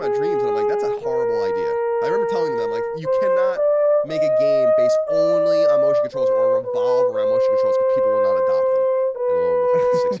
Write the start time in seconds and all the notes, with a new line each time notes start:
0.00 G#4
1.01 A#4
3.03 C5
3.56 D5
4.08 D#5
5.07 D5
6.12 C5
6.63 B4
7.12 C5
9.15 B4